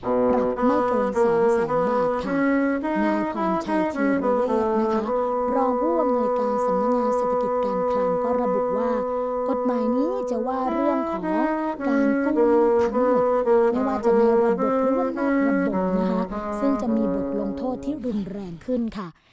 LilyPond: \new Staff \with { instrumentName = "bassoon" } { \time 4/4 \tempo 4 = 107 b,4 b4 ais4 b4 | cis'4 dis'4 e'8 dis'8 cis'8 b8 | a4 b2.~ | b1~ |
b2. e'4 | dis'4 cis'4 ais4 b4 | ais8 gis8 ais4 c'4 cis'4 | fis4 gis4 cis2 | }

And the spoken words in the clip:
ปรับไม่เกิน 2 0 0แสนบาทค่ะ นายพรชัยธีรเวศนะคะรองผู้อำนวยการสำนักงงานเศรษฐกิจการคลังก็ระบุว่ากฎหมายนี้จะว่าเรื่องของการกู้หนี้ทั้งหมดไม่ว่าจะในระบบหรือว่านอกระบบนะคะซึ่งจะมีบทลงโทษที่รุนแรงขึ้นค่ะ